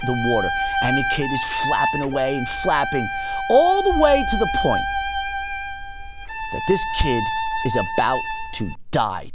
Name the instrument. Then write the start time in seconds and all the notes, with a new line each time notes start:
violin
0.00 G5
1.21 A5
2.10 G5
6.28 A5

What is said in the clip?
the water. And the kid is flapping away and flapping all the way to the point that this kid is about to die.